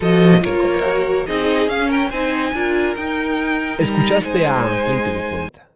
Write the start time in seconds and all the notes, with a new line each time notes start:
0.00 F3 F#4 A4 D#5
0.40 A#3 F4 A#4 C#5
0.84 F#4
1.26 C4 D#4 G#4 D#5
1.67 C#4 F5
1.88 A#4 G5
2.09 C4 D#4 C5 G#5
2.53 D4 F4 A#4
2.95 D#4 G5
3.78 G3 A#5
4.23 G#3 C5 G#5